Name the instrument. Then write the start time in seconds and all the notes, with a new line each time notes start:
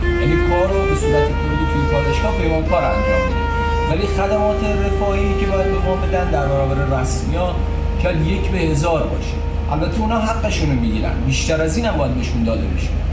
violin
0.01 F4
0.68 G4
1.00 A4
1.30 A#4
2.66 C5
3.29 A#4
3.96 G4
7.25 A#4